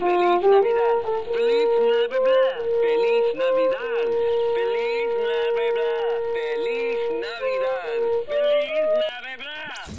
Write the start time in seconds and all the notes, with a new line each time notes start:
0.00 F4
0.41 G4
0.61 A#4
1.04 A4
1.26 A#4
2.10 C5
2.55 A#4
3.36 C5
3.80 A#4
7.39 C5
7.84 A#4
8.27 D5
8.67 D#5